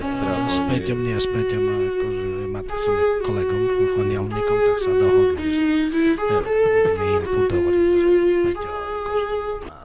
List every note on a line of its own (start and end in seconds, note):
0.00 0.79 C#4
0.80 2.67 F#4
2.69 3.20 G#4
3.20 4.27 F#4
4.31 4.81 G#4
4.81 5.34 F#4
5.38 5.91 D#4
5.92 6.17 E4
6.17 6.44 G#4
6.45 6.96 A4
6.96 7.23 G#4
7.25 7.50 F#4
7.50 8.55 F4
8.55 9.62 G#4